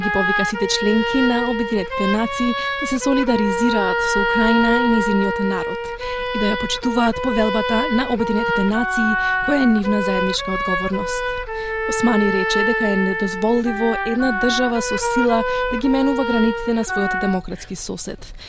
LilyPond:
\new Staff \with { instrumentName = "oboe" } { \time 4/4 \tempo 4 = 110 gis'4 ais'2~ ais'8 c''8 | cis''4. b'8 ais'2~ | ais'2. b'4~ | b'8 ais'8 b'2 ais'4 |
fis'2 b'4 cis''4 | b'4 a'2.~ | a'4 g'4 fis'4 b'8 ais'8 | b'4 ais'2 fis'4 | }